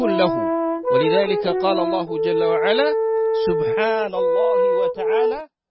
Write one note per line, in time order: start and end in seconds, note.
0.00 0.83 E4
0.83 1.03 B4
1.03 1.23 A4
1.24 1.44 G#4
1.46 1.65 F#4
1.65 2.06 E4
2.07 4.12 A4
4.12 4.95 B4
4.95 5.37 A4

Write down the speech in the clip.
له. ولذلك قال الله جل وعلا سبحان الله وتعالى